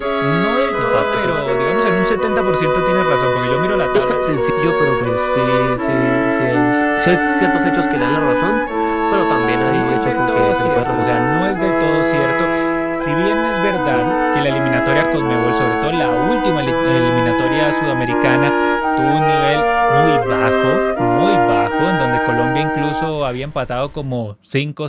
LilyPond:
<<
  \new Staff \with { instrumentName = "flute" } { \time 4/4 \tempo 4 = 83 e''2. dis''4~ | dis''2 cis''4 d''4 | e''4 fis''2 gis''4 | a''4 fis''2. |
e''2 gis''4 fis''4 | e''4 fis''2 gis''4~ | gis''2 g''4 f''4 | dis''4 f''4 g''2 | }
  \new Staff \with { instrumentName = "oboe" } { \time 4/4 cis''4 b'4 cis''4 b'4~ | b'2 cis''4 b'4 | a'2. b'4 | cis''2 b'4 a'4 |
gis'2 b'4. a'8 | gis'4 cis''4 b'2~ | b'4 ais'4. dis''8 d''4 | c''4 ais'2. | }
  \new Staff \with { instrumentName = "clarinet" } { \time 4/4 gis'2 fis'2~ | fis'1 | e'4 d'2. | e'2. dis'4 |
e'2. dis'4 | e'2 dis'4 e'4~ | e'4 f'4 dis'8 ais'4 gis'8 | g'4 f'4 dis'2 | }
  \new Staff \with { instrumentName = "bassoon" } { \time 4/4 cis'4 gis4 ais4 b4~ | b2 ais4 b4 | cis'4 d'4 cis'4 b4 | a2 b4 b,4 |
e2 e'4 b4 | cis'8 b8 a4 b4 e4 | dis'4 d'4 dis'4 ais4 | c'4 d'4 dis'2 | }
>>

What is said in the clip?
No del todo, pero digamos en un 70% tienes razón, porque yo miro la tabla. No es tan sencillo, pero pues sí, sí, sí hay ciertos hechos que le dan la razón, pero también hay hechos con que se le puede O sea, no es del todo cierto. Si bien es verdad que la eliminatoria con Mebol, sobre todo la última eliminatoria sudamericana, tuvo un nivel muy bajo, muy bajo, en donde Colombia incluso había empatado como 5,